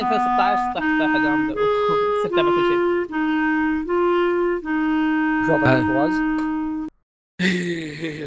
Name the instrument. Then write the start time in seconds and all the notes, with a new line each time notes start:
clarinet
0.00 B3
0.77 D#4
1.53 G#4
2.29 F4
3.09 D#4
3.85 F4
4.61 D#4